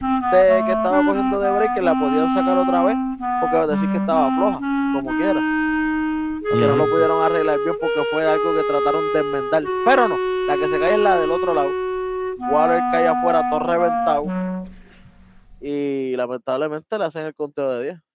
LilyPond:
\new Staff \with { instrumentName = "clarinet" } { \time 4/4 \tempo 4 = 131 c'8 b8 a4 d'8 c'8 b4 | c'2. b4 | g4 c'4 cis'4 dis'4~ | dis'2 gis'2~ |
gis'4 ais'4 gis'2~ | gis'4 fis'2.~ | fis'2. b4~ | b2 ais4 fis4 | }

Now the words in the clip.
de que estaba cogiendo de Breaker la podían sacar otra vez porque decir que estaba floja, como quiera. Que no lo pudieron arreglar bien porque fue algo que trataron de enmendar. Pero no, la que se cae es la del otro lado. Waller cae afuera, todo reventado. Y lamentablemente le hacen el conteo de 10.